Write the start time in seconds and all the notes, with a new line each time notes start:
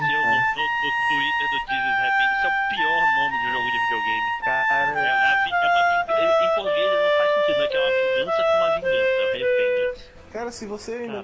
0.00 A5
0.56 A#5
1.67 G5
2.76 A5
3.30 A#5
4.40 A5
4.94 G5
5.49 F5
6.07 E5
6.63 D5
7.70 C5
8.25 E5
8.81 C5
9.39 B4